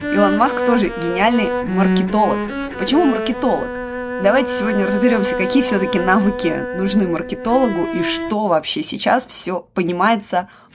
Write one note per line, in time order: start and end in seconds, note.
0.00 0.41 D4
0.41 0.82 B3
0.85 1.24 A#3
1.24 1.66 B3
1.66 2.08 F#3
2.09 2.49 G#3
2.49 2.70 C#4
2.73 2.90 B3
2.90 3.32 A3
3.32 7.49 B3
7.49 8.32 E4